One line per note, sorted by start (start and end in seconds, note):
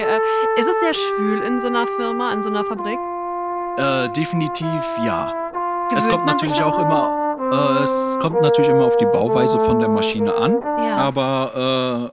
0.00 0.92 A4
0.92 2.76 G4
2.76 4.61 F4
4.61 5.53 E4
5.53 6.45 F4
6.48 7.37 D4
7.37 8.29 C4
8.31 9.23 A#3
9.23 10.15 A3
10.15 10.61 A#3
10.62 11.08 D4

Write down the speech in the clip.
Äh, ist es sehr schwül in so einer Firma, in so einer Fabrik? Äh, definitiv ja. Gewöhnt es kommt natürlich auch immer es kommt natürlich immer auf die Bauweise von der Maschine an. Ja. Aber